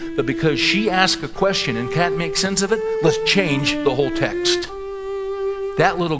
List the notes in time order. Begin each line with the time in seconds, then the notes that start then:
0.00 E4
1.34 G4
2.67 A4
3.33 D4
4.01 E4
4.30 F4
4.67 G4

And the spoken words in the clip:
but because she asked a question and can't make sense of it, let's change the whole text. That little